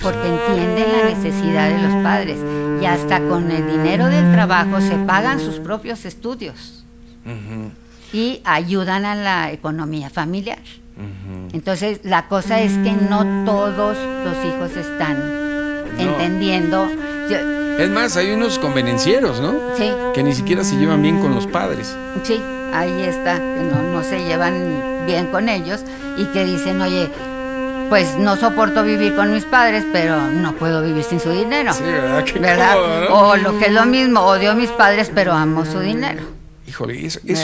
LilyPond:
\new Staff \with { instrumentName = "cello" } { \time 4/4 \tempo 4 = 53 ais8 a8 g4 d4 dis8 f8 | g8 dis8 ais2.~ | ais2. g4 | c'4 d'4 dis'4 d'4 |
c'4 b4 g4 c'4~ | c'2. cis'4 | c'4 d'4 dis'4 ais4 | c'8 ais8 gis4 ais4 dis4 | }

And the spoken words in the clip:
Porque entienden la necesidad de los padres y hasta con el dinero del trabajo se pagan sus propios estudios y ayudan a la economía familiar. Entonces, la cosa es que no todos los hijos están entendiendo. es más, hay unos convenencieros, ¿no? Sí. Que ni siquiera se llevan bien con los padres. Sí, ahí está, que no, no se llevan bien con ellos y que dicen, oye, pues no soporto vivir con mis padres, pero no puedo vivir sin su dinero. Sí, ¿verdad? Qué ¿verdad? O lo que es lo mismo, odio a mis padres, pero amo su dinero. Híjole, eso,